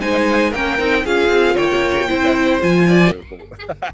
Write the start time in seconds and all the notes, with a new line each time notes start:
0.00 G#3 D#4 C5 G#5
0.50 A#3 C#4 A#4 G5
0.78 C4 D#4
1.04 C#4 F4 G#4 F5
1.29 C4
1.56 A#3 C#5 G5
2.08 C4 E4 C5
2.60 F3 F4 G#5
2.88 D5